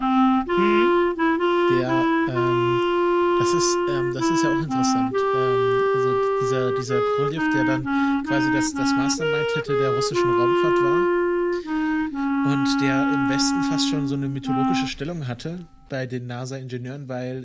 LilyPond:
\new Staff \with { instrumentName = "clarinet" } { \time 4/4 \tempo 4 = 129 c'4 f'4. e'8 f'4 | e'4 f'2.~ | f'4 e'4 c'4 g'4~ | g'2~ g'8. gis'4 dis'16~ |
dis'8. cis'4 dis'4 cis'4 ais'16~ | ais'8. gis'4 f'2~ f'16~ | f'4 dis'4 cis'2~ | cis'2. c'4 | }